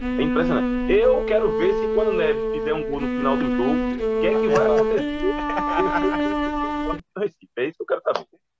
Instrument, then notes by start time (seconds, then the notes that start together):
viola
0.00 B3
1.00 A3
2.99 B3
3.99 A3
4.97 D4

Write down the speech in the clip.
É impressionante. Eu quero ver se quando o Neves fizer um gol no final do jogo, o que é que vai acontecer? é isso que eu quero saber.